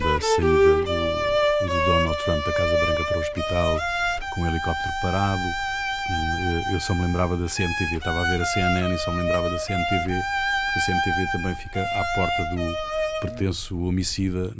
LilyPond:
\new Staff \with { instrumentName = "violin" } { \time 4/4 \tempo 4 = 143 b'8 a'8 g'4 d''2 | cis''4 d''2. | dis''4 f''4 g''2~ | g''1~ |
g''2 gis''4 fis''4 | f''4 dis''2 f''4 | g''1 | f''2 dis''2 | }